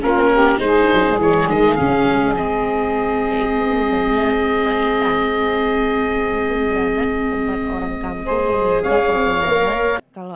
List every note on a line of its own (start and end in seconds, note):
0.00 0.59 A#3
0.00 0.58 C#4
0.00 0.31 F4
0.00 0.59 A#4
0.31 0.61 G4
0.58 0.88 G#3
0.58 1.16 D#4
0.58 8.25 G#4
0.58 1.18 C5
0.93 1.17 F#3
1.17 1.47 E3
1.17 1.79 G#3
1.17 1.49 C#5
1.49 1.78 D#3
1.49 1.75 D#5
1.75 2.38 C#3
1.75 2.36 C#4
1.75 2.34 F5
2.36 8.84 G#3
2.36 8.25 C4
2.36 8.83 D#5
8.25 9.41 G#4
8.25 8.82 C5
8.82 9.13 C#4
8.82 10.00 C#5
8.82 10.00 F5
9.13 9.43 C4
9.41 10.00 A#3
9.41 10.00 A#4